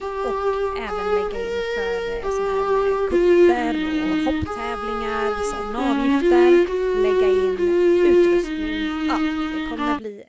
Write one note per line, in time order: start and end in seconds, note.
0.00 0.87 G4
0.87 1.31 G#4
1.34 2.22 A#4
2.22 3.11 G4
3.11 3.55 F4
3.56 4.45 D#4
4.45 5.78 G#4
5.78 6.21 C#4
6.21 6.65 F4
6.67 7.56 F#4
7.57 8.43 F4
8.43 9.76 D#4
9.78 9.99 D4